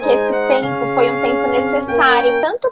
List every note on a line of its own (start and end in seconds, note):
0.00 0.62 G#3
0.00 0.62 D#4
0.00 0.61 C5
0.00 0.31 G#5
0.32 0.62 F#5
0.61 1.23 C#3
0.61 2.43 C#4
0.61 1.83 G#4
0.61 1.84 F5
1.23 1.54 C#4
1.55 1.86 C4
1.86 2.43 A#3
1.86 2.43 A#4
1.86 2.43 G5